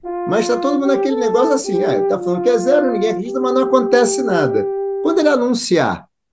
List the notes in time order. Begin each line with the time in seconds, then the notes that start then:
0.03 F4
0.82 G4
1.07 A4
1.64 G4
2.15 F4
3.24 G4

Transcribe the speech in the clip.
mas está todo mundo naquele negócio assim, ah, está falando que é zero, ninguém acredita, mas não acontece nada. Quando ele anunciar,